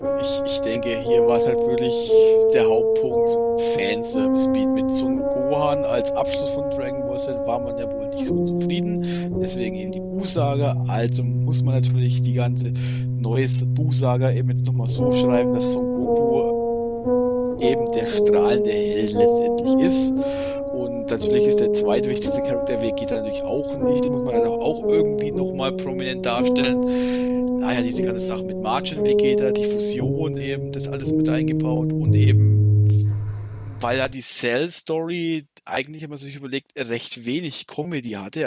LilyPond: \new Staff \with { instrumentName = "tuba" } { \time 4/4 \tempo 4 = 58 cis'4 ais4 a4 ais4 | c'4 cis'2. | f4 fis4 b,2~ | b,2~ b,8 b4 ais8~ |
ais8 b8 ais8 gis4 ais8 c'8 cis'8~ | cis'8 gis4 cis'4. b8 ais8 | gis8 fis4 b4. fis4 | gis4 cis4 dis4 gis,4 | }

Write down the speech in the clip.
Ich, ich denke, hier war es halt wirklich der Hauptpunkt Fanservice Beat. Mit so einem Gohan als Abschluss von Dragon Ball Z war man ja wohl nicht so zufrieden. Deswegen eben die Bu-Saga. Also muss man natürlich die ganze neues Bu-Saga eben jetzt nochmal so schreiben, dass Son Goku eben der strahlende Held letztendlich ist. Und natürlich ist der zweitwichtigste Charakter Vegeta natürlich auch nicht. Den muss man halt auch, irgendwie nochmal prominent darstellen. Daher diese ganze Sache mit Margin Vegeta, die Fusion eben, das alles mit eingebaut und eben, weil ja die Cell-Story eigentlich, wenn man sich überlegt, recht wenig Comedy hatte.